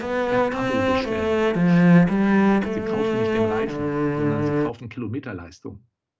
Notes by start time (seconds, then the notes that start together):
0.00 B3
0.52 C4
1.04 A3
1.55 F3
2.09 G3
2.64 A3
3.67 D3